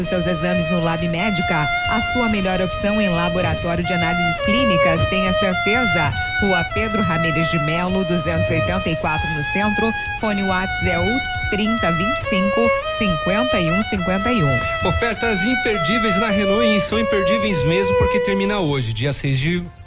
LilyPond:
\new Staff \with { instrumentName = "violin" } { \time 4/4 \tempo 4 = 103 dis''2 f''2 | dis''2~ dis''8 f''4 cis''8~ | cis''8 dis''4 f''4 fis''4 e''8~ | e''4. dis''2 gis''8~ |
gis''4. fis''2~ fis''8 | e''4 cis''4 dis''4. e''16 fis''16 | e''2 fis''4 e''4 | d''4 cis''4 b'2 | }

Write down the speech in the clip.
os seus exames no Lab Médica, a sua melhor opção em laboratório de análises clínicas, tenha certeza. Rua Pedro Ramires de Melo, 284 no centro. Fone WhatsApp é o 3025 5151. Ofertas imperdíveis na Renault e são imperdíveis mesmo porque termina hoje, dia 6 de